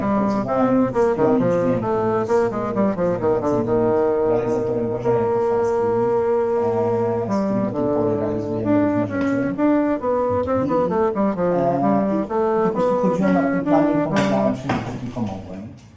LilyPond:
\new Staff \with { instrumentName = "bassoon" } { \time 4/4 \tempo 4 = 132 g4 c'4 ais8 dis8 f4 | a4 ais8 gis8 g8 f8 dis8 d8 | dis2. ais4~ | ais1 |
g4 d2 d'4 | cis'4 d'4 b4 c'8 b8 | a8 g8 f4 g4 a4 | b4 cis'4 d'4 g4 | }